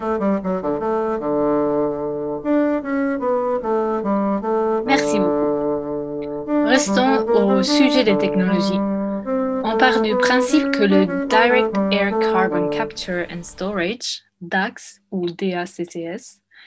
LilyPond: \new Staff \with { instrumentName = "bassoon" } { \time 4/4 \tempo 4 = 149 a8 g8 fis8 d8 a4 d4~ | d2 d'4 cis'4 | b4 a4 g4 a4 | d1 |
d'4 g8 a8 ais8 c'8 d'4 | d4 g2 c'4 | a4 b4 cis'4 d'8 cis'8 | b8 a8 g4 a4 d4 | }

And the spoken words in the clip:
Merci beaucoup. Restons au sujet des technologies. On part du principe que le Direct Air Carbon Capture and Storage, DAX ou DACCS,